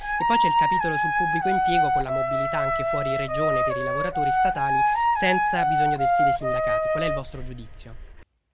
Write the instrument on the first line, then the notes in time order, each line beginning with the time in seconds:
flute
0.00 G#5
0.20 A#5
0.79 G#5
1.41 F#5
2.06 E5
3.28 D#5
3.69 C#5
4.12 F#5
4.54 G#5
4.94 A#5
5.15 G#5
5.55 F#5
5.97 F5
6.40 D#5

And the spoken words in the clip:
e poi c'è il capitolo sul pubblico impiego con la mobilità anche fuori regione per i lavoratori statali senza bisogno del sì dei sindacati. Qual è il vostro giudizio?